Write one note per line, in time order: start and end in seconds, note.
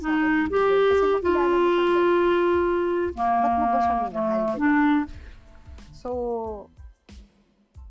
0.00 0.48 D#4
0.50 1.21 G4
1.21 3.13 F4
3.14 4.10 A#3
4.11 4.57 A3
4.57 5.05 D4